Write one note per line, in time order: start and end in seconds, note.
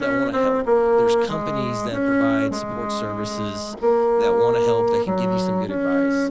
0.00 0.30 C#4
0.32 0.64 C4
0.65 1.27 A#3
1.27 1.91 G#3
1.91 2.50 C#4
2.50 3.76 G#3
3.81 5.05 A#3
5.05 5.67 F#3
5.67 6.30 C#4